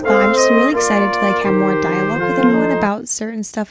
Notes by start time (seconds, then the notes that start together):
0.00 A3 C4 C5 F5
0.36 D#5
0.72 A#3 F4 A#4 D5
1.44 D#3 G4 C5
2.14 F3 F4 A4
2.52 D#4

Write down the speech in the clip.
But I'm just really excited to like have more dialogue with everyone about certain stuff